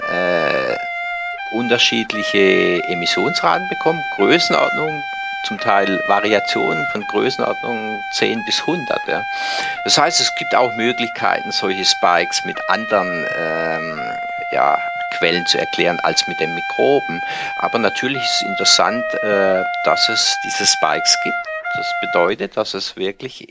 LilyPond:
\new Staff \with { instrumentName = "trumpet" } { \time 4/4 \tempo 4 = 86 d''4 f''4 g''4 dis''4 | f''4 g''4 f''4 g''4 | dis''4 f''4 g''2 | gis''4 g''4 f''2 |
g''2 dis''2 | f''2 g''2~ | g''2 f''4 dis''4 | f''4 g''4 f''8. dis''16 f''4 | }